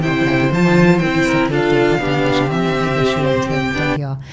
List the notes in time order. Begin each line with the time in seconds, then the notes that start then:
0.00 C3 E4 C5 G5
0.50 F3 F4 A5
0.98 C4 E4 G5
1.26 A#4
1.50 D4 F4 A4 F5
1.99 B3 D4 G4
2.46 C4 E5
3.24 C5
3.49 G5
3.74 B3 D4